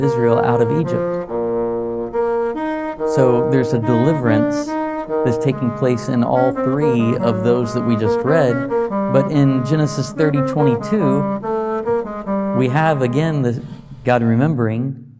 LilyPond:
\new Staff \with { instrumentName = "bassoon" } { \time 4/4 \tempo 4 = 142 ais2 f4 ais,4~ | ais,4 ais4 dis'4 dis4~ | dis4 dis'4 d'4 dis'4 | dis4 gis2 cis'8 c'8 |
ais8 gis8 fis4 gis4 ais8 c'8 | cis'8 ais8 g4 gis2 | cis'8 c'8 ais8 gis8 g4 a4 | ais8 gis8 g4 gis2 | }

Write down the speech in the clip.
Israel out of Egypt. So there's a deliverance that's taking place in all three of those that we just read. But in Genesis 30, 22, we have again the God remembering